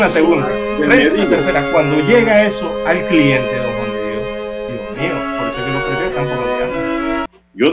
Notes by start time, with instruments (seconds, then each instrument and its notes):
0.00 cello G#3, viola G#4, violin C5 D#5
1.15 cello C#4, violin C#5 F5
1.74 cello C#3
2.32 cello G#3, violin C5 D#5
4.95 cello C#4, violin C#5 E5
5.53 cello A#3, viola F#4, violin F#5
6.11 cello B3, violin B4 D#5
6.69 cello C#4, viola E4, violin E5
7.00 violin A#4